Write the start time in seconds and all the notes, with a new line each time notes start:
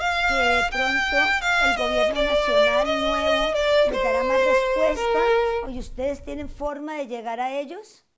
0.00 F5
0.71 G5
1.41 F5
1.76 D#5
2.15 D5
2.85 D#5
3.54 D5
3.93 C5
4.95 A#4